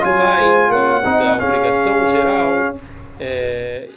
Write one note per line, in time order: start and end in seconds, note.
0.00 0.38 F#3
0.00 1.02 F4
0.00 0.35 C#5
0.00 0.71 G#5
0.35 0.69 G#3
0.35 0.69 C5
0.69 1.03 A#3
0.69 1.05 C#5
0.69 1.39 F#5
1.04 1.39 C4
1.04 1.38 D#4
1.04 1.39 D#5
1.39 2.75 C#4
1.39 2.77 C#4
1.39 2.76 G#4
1.39 2.75 F5